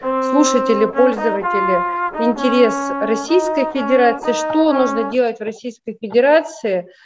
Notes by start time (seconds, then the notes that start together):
0.01 C4
0.93 C#4
1.17 D#4
1.42 F4
2.13 D#4
2.35 C#4
3.28 D#4
3.75 C#4
4.23 D#4
4.67 C#4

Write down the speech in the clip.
слушатели, пользователи, интерес Российской Федерации, что нужно делать в Российской Федерации,